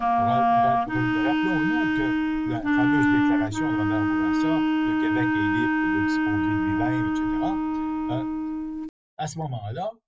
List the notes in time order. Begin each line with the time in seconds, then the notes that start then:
0.00 A#3
0.87 D#4
2.62 D4
3.51 D#4